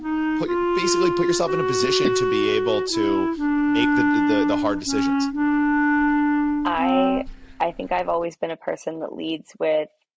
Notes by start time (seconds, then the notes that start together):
0.00 D#4
0.45 F4
1.44 F#4
2.89 E4
3.36 D4
4.84 C#4
5.32 D4
6.75 C4